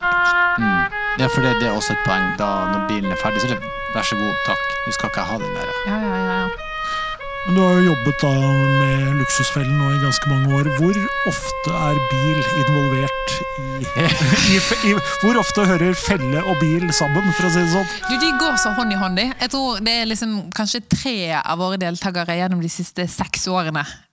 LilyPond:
\new Staff \with { instrumentName = "oboe" } { \time 4/4 \tempo 4 = 100 f'4 g'8 gis'8 ais'4 gis'4 | dis'4 c''4 cis''2~ | cis''4 b'4 ais'4 dis''4 | cis''2 c''4 cis''4 |
dis''4. cis''16 c''16 cis''4 c''4~ | c''2. cis''8 c''8 | cis''2~ cis''8. ais'16 c''4 | gis'2 fis'2 | }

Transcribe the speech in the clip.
Og det går ikke. Ja, for det, det er også et poeng. Da, når bilen er ferdig, så er det vær så god, takk. Du skal ikke ha den mer. Ja, ja, ja, ja. Men du har jo jobbet da med Luksusfellen nå i ganske mange år. Hvor ofte er bil involvert i, i, i Hvor ofte hører felle og bil sammen, for å si det sånn? Du, De går så hånd i hånd. de. Jeg tror Det er liksom kanskje tre av våre deltakere gjennom de siste seks årene